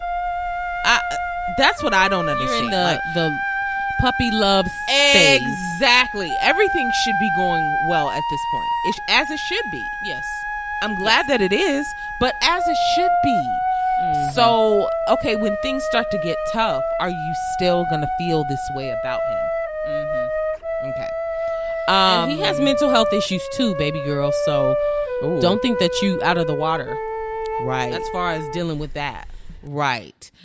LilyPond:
\new Staff \with { instrumentName = "flute" } { \time 4/4 \tempo 4 = 67 f''2 d''4 g''4~ | g''4 gis''2 g''4~ | g''4 ais''4 gis''2~ | gis''2 f''4 fis''4 |
e''4 dis''4. e''8 fis''4~ | fis''4 e''4 dis''4 e''4~ | e''4 d''4 cis''4 d''4 | b'2 a'2 | }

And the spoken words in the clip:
I uh, that's what I don't You're understand. in the Like, the puppy love phase. Exactly. Everything should be going well at this point, it, as it should be. Yes. I'm glad that it is, but as it should be. Mm-hmm. So, okay, when things start to get tough, are you still going to feel this way about him? Mm-hmm. Okay. Um, And he has mental health issues too, baby girl. So Ooh. don't think that you out of the water right. as far as dealing with that. Right.